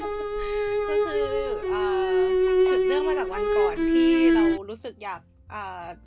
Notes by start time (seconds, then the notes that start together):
0.00 G#4
1.62 F#4
3.32 G#4
3.77 E4